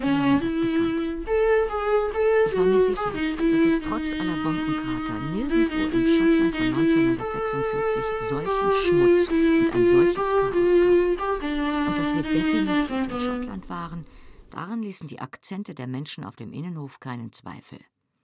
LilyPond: \new Staff \with { instrumentName = "viola" } { \time 4/4 \tempo 4 = 142 cis'4 e'2 a'4 | gis'4 a'4 fis'4 gis'8 dis'8 | e'4 dis'2.~ | dis'4 e'8 dis'8 e'4. dis'8 |
e'4 a'2. | g'4 f'4 e'4 f'4 | g'4 f'4. g'8 d'4~ | d'4 dis'4 d'8 c'8 b4 | }